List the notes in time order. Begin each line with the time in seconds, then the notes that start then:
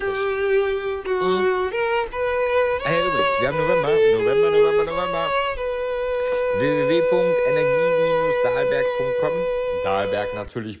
0.00 G4
1.05 F#4
1.71 A#4
2.12 B4
2.79 C#5
3.50 B4
3.85 A4
4.18 G#4
4.89 C#5
5.56 B4